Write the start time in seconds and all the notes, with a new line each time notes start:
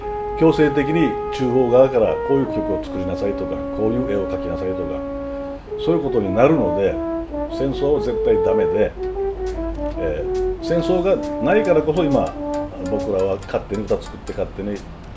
0.00 G#4
2.04 A#4
2.44 D#4
2.84 C#4
5.67 G#4
6.05 F#4
6.24 E4
6.46 D4
6.87 E4
7.31 D4
7.48 E4
7.70 F#4
7.91 G#4
8.08 A4
8.96 F#4
9.14 G4
9.36 F#4
9.54 E4
9.76 D4
9.93 E4
10.19 F#4
10.57 E4
11.08 D4
11.91 C#4
12.33 D4
12.75 C#4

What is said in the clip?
強制的に中央側からこういう曲を作りなさいとかこういう絵を描きなさいとかそういうことになるので戦争は絶対ダメで、えー戦争がないからこそ今僕らは勝手に歌作って勝手に